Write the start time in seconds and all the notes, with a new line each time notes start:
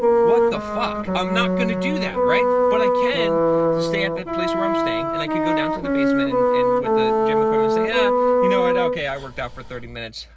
0.00 A#3
0.51 G#3
1.06 F#3
2.13 B3
3.13 E3
4.25 E4
5.26 D#4
5.82 C#4
6.29 B3
6.83 A3
7.90 B3